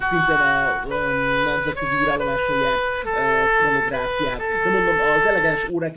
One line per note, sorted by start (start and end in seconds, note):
0.00 0.86 F#4
0.89 1.75 B4
1.75 2.19 C#5
2.19 3.05 B4
3.05 3.92 A4
3.92 4.36 B4
4.39 5.70 A4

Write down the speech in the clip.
szintén a, a nemzetközi űrállomáson járt a kronográfiát, de mondom, az elegáns órák